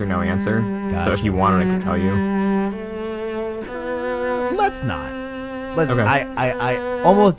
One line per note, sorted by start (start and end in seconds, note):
0.01 1.36 G3
1.36 1.81 F#3
1.82 2.71 G3
2.71 3.62 A3
3.67 4.55 B3
4.55 6.36 C4
6.39 7.28 B3